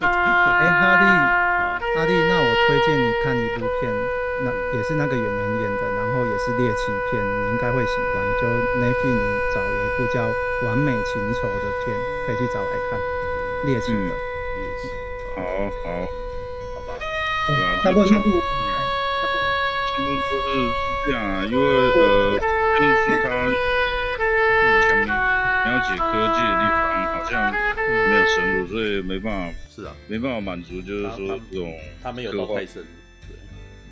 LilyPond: \new Staff \with { instrumentName = "oboe" } { \time 4/4 \tempo 4 = 67 f'2 ais'2 | b'1~ | b'1~ | b'1~ |
b'2. dis''4 | cis''1 | b'4 a'4 b'4 a'4 | fis'4 e'4. fis'16 gis'16 a'4 | }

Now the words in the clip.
哎，哈弟 啊，哈弟，那我推荐你看一部片，那也是那个演员演的，然后也是猎奇片，你应该会喜欢。就 Netflix 你找有一部叫《完美情仇》的片，可以去找来看，猎奇的，猎奇，好好。好吧？那不多，差不多，差不多是是这样啊，因为呃，就是说他，嗯，想了解科技的地方好像没有深入，所以没办法，是啊，没办法满足，就是说这种他没有到太深，